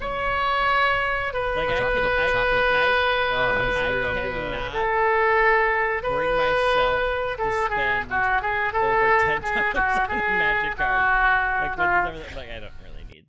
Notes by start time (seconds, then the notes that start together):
0.00 C#5
1.33 B4
4.73 A4
6.02 B4
7.38 A4
7.69 G#4
8.10 F#4
8.41 G#4
8.72 A4
9.42 G#4
9.75 F#4
10.08 G#4
10.77 F#4
11.76 F4